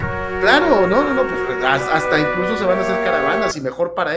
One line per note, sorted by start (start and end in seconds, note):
0.00 1.77 F#3
0.00 2.64 F#4
0.00 1.76 A#4
0.00 1.75 C#5
1.76 2.62 B3
1.76 2.65 B4
1.76 2.65 D5
2.62 3.50 A#3
2.62 3.51 G4
2.62 3.51 C#5
2.62 3.51 E5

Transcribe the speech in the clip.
Claro, no, no, no, pues hasta incluso se van a hacer caravanas y mejor para